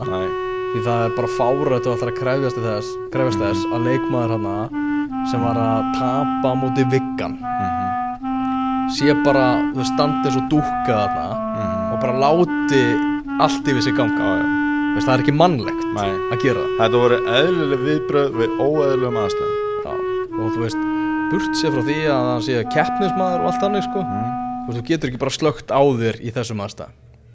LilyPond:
\new Staff \with { instrumentName = "clarinet" } { \time 4/4 \tempo 4 = 77 fis'1 | e'2 d'8 c'4.~ | c'4. b4 c'4 d'8~ | d'8 c'4 b4 a4. |
d'4 cis'8 d'2~ d'8 | e'8 fis'2. e'8 | fis'8 gis'4 fis'8 e'8 dis'4.~ | dis'4 b2. | }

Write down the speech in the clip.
Næ, því það er bara fára þetta að krefjast þess, krefjast þess að leikmaður hann sem var að tapa á móti viggan. Mhm sé bara, þú veist, standi eins og dúkka þarna og bara láti allt yfir sig ganga. Já, já, Veist, það er ekki mannlegt Nei. að gera það. Þetta voru eðlileg viðbröð við óeðlum aðstæðum. Já, og þú veist, burt sér frá því að hann sé keppnismæður og allt þannig sko Mhm. þú þú getur ekki bara slögt á þér í þessum aðstæð